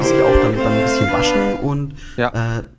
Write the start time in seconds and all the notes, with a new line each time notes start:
0.00 A#3 E4 G4 C5
0.26 D4
0.54 A3 C4 C5 F5
1.07 B3 D4 B4